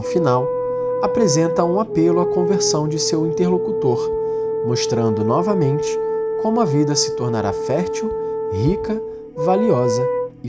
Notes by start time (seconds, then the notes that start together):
0.00 B4
1.87 G#4
2.83 A4
9.35 B4